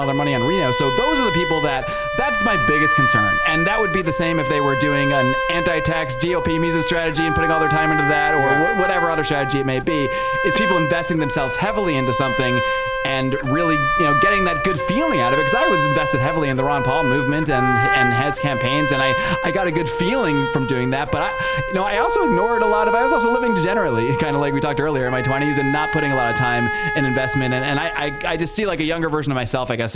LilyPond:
\new Staff \with { instrumentName = "oboe" } { \time 4/4 \tempo 4 = 67 b'2 d''2~ | d''8 c''2~ c''8 b'4 | g'2. c''4~ | c''8 b'8 c''2 d''4~ |
d''8 c''2 b'4 g'8~ | g'8 c''4. ais'4. c''8~ | c''8 ais'2.~ ais'8 | gis'1 | }